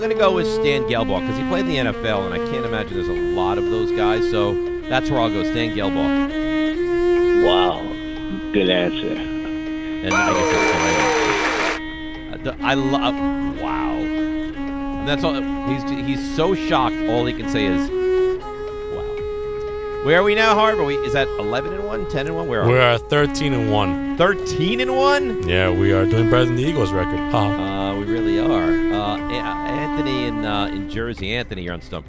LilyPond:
\new Staff \with { instrumentName = "viola" } { \time 4/4 \tempo 4 = 62 a4 c'4 ais4 f'4~ | f'4 dis'4 cis'8 dis'8 f'4 | dis'1~ | dis'4 cis'4 dis'4 cis'4~ |
cis'4 dis'4 cis'8 fis'8 gis'4~ | gis'1 | cis'4 fis'4. e'4 d'8~ | d'4 e'4 d'2 | }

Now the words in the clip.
gonna go with Stan Gelbaugh because he played in the NFL, and I can't imagine there's a lot of those guys. So that's where I'll go. Stan Gelbaugh. Wow, good answer. And I guess that's the right answer. Uh, the- I love. Wow. I mean, that's all. He's he's so shocked. All he can say is, "Wow." Where are we now, Harv? Are we, is that 11 and 1, 10 and 1? Where are we? We are at 13 and one. 13 and 1? Yeah, we are doing better than the Eagles record. Ha. Uh, we really are. Uh, A- uh, Anthony in uh, in Jersey. Anthony, you're on Stump